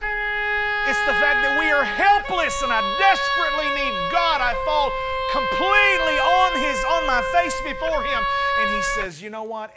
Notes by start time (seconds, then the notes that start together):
0.01 G#4
2.24 C#5
4.51 C5
7.91 C#5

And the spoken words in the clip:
It's the fact that we are helpless and I desperately need God. I fall completely on his on my face before him and he says, "You know what?